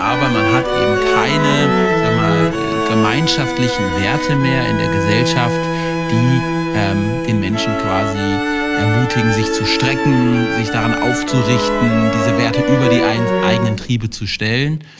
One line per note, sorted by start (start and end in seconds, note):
0.00 0.98 B3
0.00 0.33 D4
0.00 0.33 B4
0.00 0.62 G5
0.33 0.64 E4
0.33 0.63 C#5
0.63 1.24 F#4
0.63 0.94 D5
0.63 1.27 F#5
0.94 1.28 A3
0.94 1.25 C#5
1.24 1.58 G#3
1.24 1.87 B3
1.24 1.56 B4
1.24 2.50 E5
1.56 1.89 F#3
1.56 2.19 A4
1.91 2.53 E3
1.91 3.75 E4
2.24 2.52 G#4
2.50 3.15 A3
2.50 3.12 C#5
2.50 4.38 F#5
3.12 4.40 B3
3.12 7.49 B4
3.75 4.37 D#4
4.39 7.53 E3
4.39 8.15 E4
4.39 7.52 G#5
7.52 8.15 C#4
7.52 11.27 A4
7.52 8.14 E5
8.14 9.38 D4
8.14 9.39 D4
8.14 9.08 F#5
9.08 9.39 G5
9.38 10.64 C#4
9.38 10.62 E4
9.38 10.33 A5
10.33 10.64 G5
10.63 11.88 D4
10.63 11.27 D4
10.63 11.26 F#5
11.26 11.91 G#3
11.26 11.88 B4
11.26 12.51 E5
11.88 12.53 A#3
11.88 12.52 C#4
11.88 12.49 C#5
12.49 13.15 B3
12.49 12.82 D4
12.49 13.12 B4
12.49 13.15 D5
12.82 13.13 E4
13.12 13.78 F#3
13.12 13.76 F#4
13.12 13.75 A#4
13.12 13.78 C#5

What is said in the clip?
Aber man hat eben keine, ich sag mal, gemeinschaftlichen Werte mehr in der Gesellschaft, die ähm, den Menschen quasi ermutigen, sich zu strecken, sich daran aufzurichten, diese Werte über die ein, eigenen Triebe zu stellen.